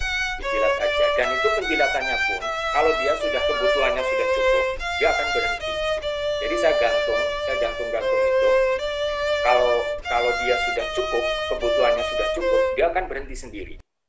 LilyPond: \new Staff \with { instrumentName = "violin" } { \time 4/4 \tempo 4 = 150 fis''4 cis''4 d''4 e''4 | fis''4 g''4 e''2 | d''2 c''2 | f''2 dis''4 d''4~ |
d''1 | c''2 d''2~ | d''4 f''2 dis''4~ | dis''4 d''4 dis''4 c''4 | }